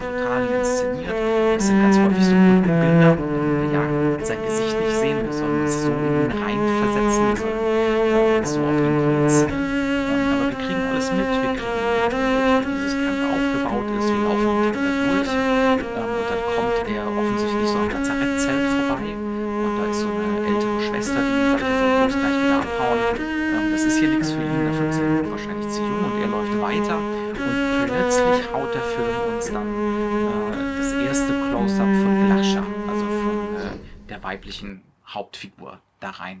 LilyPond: \new Staff \with { instrumentName = "cello" } { \time 4/4 \tempo 4 = 57 b4 a8 g8 fis8 e8 d4 | a4 d4 gis4 a4 | d4 cis'4 c'4 ais8 c'8 | cis'4 gis4 cis'8 c'8 ais4 |
gis4 cis'4 gis2 | cis'8 c'8 cis'8 ais8 dis'4 dis4 | gis2 cis'8 b8 ais4 | gis4 cis'4 g4 gis4 | }